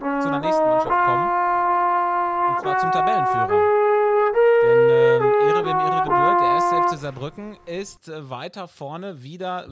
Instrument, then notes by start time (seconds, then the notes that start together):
trombone
0.00 C#4
0.42 D#4
0.88 F4
2.63 F#4
3.49 G#4
4.34 A#4
5.19 G#4
5.63 F#4
6.09 F4